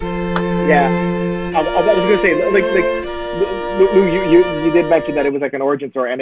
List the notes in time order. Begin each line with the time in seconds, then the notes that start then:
0.00 F3 F4 A4 C5
1.52 A#3 A#4 D5
2.26 A3 C5
3.02 A#3 A#4 D5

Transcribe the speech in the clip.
I yeah I, I was gonna say like like Lou Lou, you you you did mention that it was like an origin story and